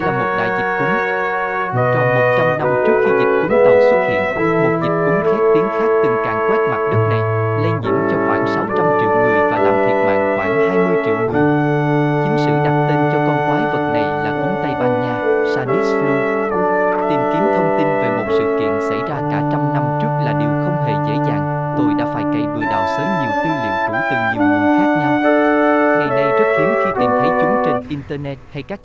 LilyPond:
<<
  \new Staff \with { instrumentName = "trumpet" } { \time 4/4 \tempo 4 = 69 cis''2 dis''4 b'4 | e''4. d''8 cis''2~ | cis''4 a'4 d''4 e''4~ | e''4 fis''2.~ |
fis''2 e''4 d''8 e''8~ | e''2 fis''2~ | fis''2 a''4. g''8 | fis''2 e''4 d''4 | }
  \new Staff \with { instrumentName = "horn" } { \time 4/4 ais'2 b'4 fis'4 | b'4 a'8 gis'8 a'2~ | a'4 e'4 a'4 b'4 | a'1~ |
a'4 b'4 a'2 | b'4 a'2.~ | a'1~ | a'4 d''4 cis''4 b'4 | }
  \new Staff \with { instrumentName = "trombone" } { \time 4/4 fis'2. dis'8 cis'8 | b4 e'2.~ | e'4 cis'4 d'2 | cis'4 d'2.~ |
d'2 cis'4 d'4~ | d'4 cis'4 d'2~ | d'2 e'8. d'16 e'4 | d'4 a'4. g'8 fis'4 | }
  \new Staff \with { instrumentName = "tuba" } { \time 4/4 fis2 b,4 b16 a8. | gis8 fis8 e4 a2 | a,4 g4 fis4 g4 | a4 d2. |
d'8 cis'8 b8 a8 g4 fis4 | g4 a4 d2~ | d4 d'4 cis'2 | d'2 a4 b4 | }
>>